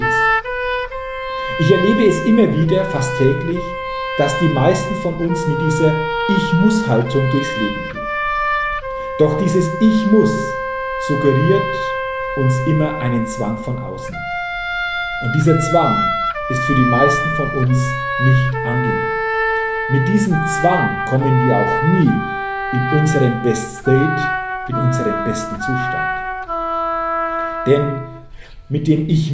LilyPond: \new Staff \with { instrumentName = "oboe" } { \time 4/4 \tempo 4 = 68 a'8 b'8 c''2 b'4 | c''2 ais'2 | c''4 d''4 c''2~ | c''1 |
f''4. e''4 d''4. | cis''4 a'2 g'4 | a'4 g'2 fis'4 | e'4 fis'4 e'2 | }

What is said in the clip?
ist. Ich erlebe es immer wieder, fast täglich, dass die meisten von uns mit dieser Ich muss Haltung durchs Leben gehen. Doch dieses Ich muss suggeriert uns immer einen Zwang von außen. Und dieser Zwang ist für die meisten von uns nicht angenehm. Mit diesem Zwang kommen wir auch nie in unseren Best State, in unseren besten Zustand. Denn mit dem Ich